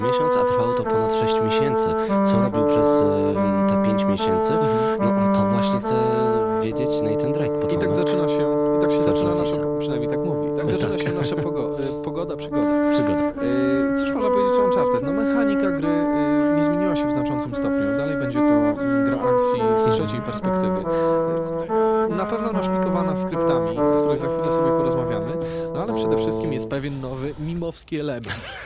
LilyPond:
\new Staff \with { instrumentName = "bassoon" } { \time 4/4 \tempo 4 = 72 b4 a4. g8 d4 | g4 a4 g4 a4 | d1~ | d2. d'4 |
cis'4 b4 cis'4 d'4~ | d'4 cis'4 d'8 cis'8 b8 a8 | gis8 fis8 e4 a8 gis8 fis4 | e8 d8 e2 a,4 | }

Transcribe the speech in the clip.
miesiąc, a trwało to ponad 6 miesięcy. Co robił przez e, te 5 miesięcy? No to właśnie chce wiedzieć Nathan Drake, Mhm. I potomek. tak zaczyna się, i tak się zaczyna nasza, przynajmniej tak mówi, tak zaczyna tak. się nasza pogo, y, pogoda, przygoda. Przygoda. Cóż można powiedzieć o Uncharted? No mechanika gry nie zmieniła się w znaczącym stopniu. Dalej będzie to mm, gra akcji z trzeciej perspektywy. Na pewno naszpikowana skryptami, o których za chwilę sobie porozmawiamy, no ale przede wszystkim jest pewien nowy mimowski element.